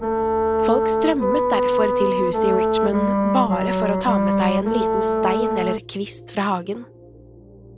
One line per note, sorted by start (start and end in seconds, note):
0.00 1.15 A3
1.18 2.32 B3
2.32 2.90 A3
2.90 3.48 G3
3.48 4.05 F#3
4.05 4.63 G3
4.64 5.78 A3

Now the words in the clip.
Folk strømmet derfor til huset i Richmond bare for å ta med seg en liten stein eller kvist fra hagen.